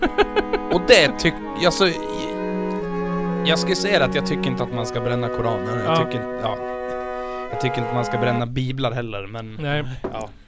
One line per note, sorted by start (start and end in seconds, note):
0.00 2.32 G#3
0.00 1.40 B3
0.00 1.85 D#4
0.00 1.39 G#4
1.39 1.88 C#4
1.39 1.86 A#4
1.85 2.83 D#4
1.85 3.72 G#4
1.85 2.80 B4
2.32 2.79 F#3
2.80 3.74 F3
2.80 4.70 C#4
2.80 3.27 C#5
3.27 3.74 B4
3.73 4.68 F#3
3.73 6.54 F#4
3.73 4.69 A#4
4.69 7.50 B3
4.69 6.53 B3
4.69 7.48 D#5
6.53 7.47 F#4
6.53 8.40 B4
7.48 7.97 A#3
7.48 8.40 G#4
7.48 8.40 F5
7.97 8.40 G#3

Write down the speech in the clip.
Och det tycker, alltså Jag ska säga att jag tycker inte att man ska bränna koraner, jag Ja. tycker inte, ja. Jag tycker inte man ska bränna biblar heller men Nej, ja.